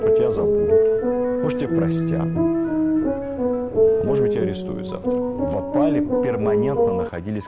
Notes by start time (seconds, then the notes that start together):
0.00 A3
0.35 G#3
0.67 A3
1.01 B3
1.67 E3
2.35 E4
2.67 D#4
3.04 C#4
3.37 B3
3.74 A3
4.04 G#3
4.38 F#3
5.03 B3
5.38 C#4
5.71 D4
6.09 B3
6.40 G#3
6.75 A#3